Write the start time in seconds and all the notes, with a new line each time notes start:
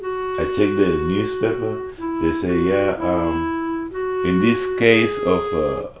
0.00 F#4
1.97 E4
2.45 F#4
2.97 E4
3.90 F#4
4.86 G#4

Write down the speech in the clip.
I check the newspaper. They say, yeah, um, in this case of uh,